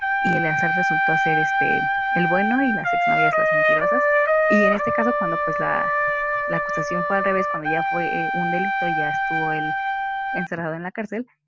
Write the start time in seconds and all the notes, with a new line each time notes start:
0.00 G5
2.84 F5
3.32 D#5
3.80 D5
4.26 D#5
4.78 D5
7.63 G5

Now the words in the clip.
y Eleazar resultó ser este el bueno y las exnovias las mentirosas. Y en este caso cuando pues la, la acusación fue al revés, cuando ya fue eh, un delito, ya estuvo él encerrado en la cárcel,